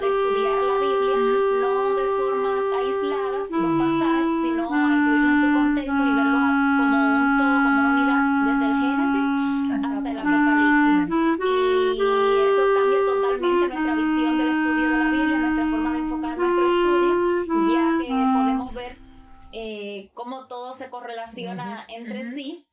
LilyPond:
\new Staff \with { instrumentName = "clarinet" } { \time 4/4 \tempo 4 = 103 g'1~ | g'2 e'2 | d'2 cis'2~ | cis'1~ |
cis'4. d'4. e'8 fis'8~ | fis'8 g'2~ g'8 f'8 dis'8~ | dis'1 | f'2 e'4 c'4 | }